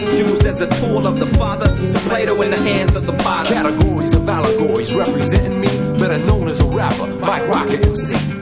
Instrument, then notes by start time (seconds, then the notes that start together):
tuba
0.00 G#3
0.43 C#4
0.90 C4
1.32 C#4
1.80 F#3
2.21 G#3
2.66 C#3
3.08 C#4
3.52 D#4
3.97 E4
4.42 A3
4.88 B3
7.37 A#3
7.58 G#3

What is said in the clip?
used as a tool of the Father, so Plato in the hands of the potter. Categories of allegories representing me, better known as a rapper, Mike Rocker MC.